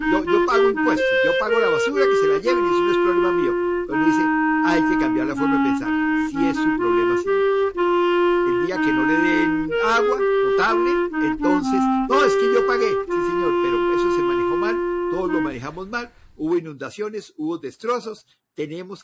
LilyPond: \new Staff \with { instrumentName = "clarinet" } { \time 4/4 \tempo 4 = 124 dis'8 f'8 g'8 dis'8 c''4 ais'4 | g'4 f'2. | dis'2. cis'4 | dis'4 cis'8 dis'8 f'4 g'4 |
f'2 dis'2 | ais'8 gis'8 g'4 f'4 dis'8 d'8 | c'4 g'2 f'4~ | f'2.~ f'8 dis'8 | }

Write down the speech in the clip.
Yo, yo pago impuestos, yo pago la basura, que se la lleven y eso no es problema mío. Cuando dice, hay que cambiar la forma de pensar. Si es su problema, señor el día que no le den agua potable, entonces, no, es que yo pagué, sí señor, pero eso se manejó mal, todos lo manejamos mal, hubo inundaciones, hubo destrozos, tenemos